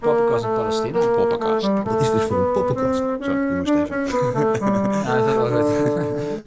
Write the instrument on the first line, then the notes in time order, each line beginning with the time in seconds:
bassoon
0.02 A#3
0.41 A3
0.93 A#3
1.39 A3
1.61 G3
1.84 A3
2.28 B3
2.74 C4
3.19 C#4
3.64 D4
3.89 C#4
4.10 B3
4.33 A3
4.60 G3
5.05 A3
5.47 D3